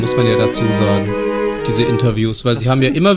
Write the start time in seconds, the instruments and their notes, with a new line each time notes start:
0.00 cello B2, viola D#4, violin F#4 B4
0.52 cello G3, violin A#4 D#5
1.04 cello G#3, violin G#4 B4
1.58 cello D#3, violin A#4
1.83 violin G4